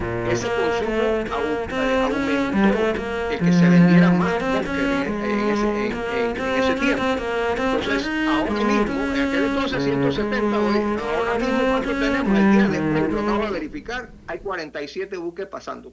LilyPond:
\new Staff \with { instrumentName = "cello" } { \time 4/4 \tempo 4 = 142 ais,4 ais4 a4 ais4 | c'4 cis'4 g8 a8 ais4 | f2 ais8 c'8 cis'4 | gis2 ais4 c'4 |
cis'8 c'8 ais4 c'8 cis'8 dis'4 | gis4 cis'2 cis4 | gis2 ais4 c'4 | cis'4 g4 dis4 gis4 | }